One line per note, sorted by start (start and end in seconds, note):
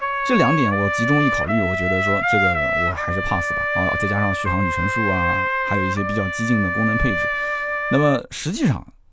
0.00 0.71 C#5
0.71 1.46 D5
1.47 2.22 E5
2.22 2.54 F5
2.54 2.92 E5
2.96 4.45 D5
4.45 5.95 C5
5.96 8.21 D5